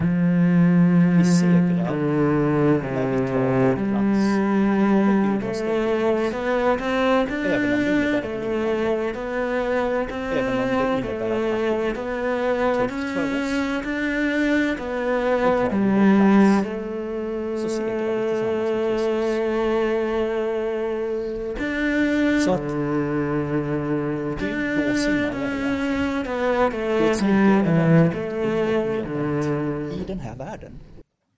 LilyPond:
\new Staff \with { instrumentName = "cello" } { \time 4/4 \tempo 4 = 64 f2 d4 c4 | g4.~ g16 a4 b8 c'8 d'16~ | d'8. a4 b4 c'4 a16~ | a8. b4 cis'4 d'4 b16~ |
b8. g4 a2~ a16~ | a2. d'4 | d2 d'4 cis'4 | b8 a8 g8 e8 a4 d4 | }